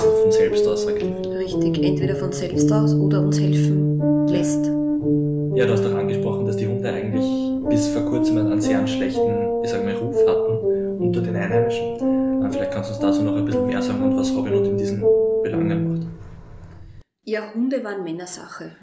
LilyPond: \new Staff \with { instrumentName = "tuba" } { \time 4/4 \tempo 4 = 120 a4 gis4 fis4 e8 d8 | cis4 d2. | d'2 d4 g4~ | g2~ g16 c'4 d'8.~ |
d'16 dis'4 c'4 ais4.~ ais16~ | ais16 a4 g8. f4 ais4 | c'4 cis'4 d'4 b4 | c'4 g4 a4 e4 | }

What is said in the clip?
von selbst aus aktiv wird. Richtig, entweder von selbst aus oder uns helfen lässt. Ja, du hast auch angesprochen, dass die Hunde eigentlich bis vor kurzem einen sehr schlechten, ich sage mal, Ruf hatten unter den Einheimischen. Äh, vielleicht kannst du uns dazu noch ein bisschen mehr sagen und was Robin Hood in diesen Belangen macht. Ja, Hunde waren Männersache.